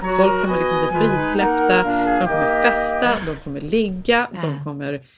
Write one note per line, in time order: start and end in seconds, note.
0.00 0.45 F#3
0.00 0.90 F#4
0.00 0.25 C#5
0.00 0.45 A#5
0.25 0.47 A#4
0.46 0.92 B3
0.46 0.92 D#5
0.46 1.36 G#5
0.90 1.37 G#3
0.90 1.12 F4
0.90 1.37 B4
1.12 1.80 D#4
1.36 1.83 A#3
1.36 2.05 A#4
1.36 1.81 F#5
1.82 2.27 A#2
1.82 2.26 D4
1.82 2.27 F5
2.05 2.24 G#4
2.24 3.17 D#3
2.24 3.17 A#3
2.24 3.14 G4
2.24 3.17 D#5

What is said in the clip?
Folk kommer liksom Mm. bli frisläppta, de kommer festa, de kommer ligga, de kommer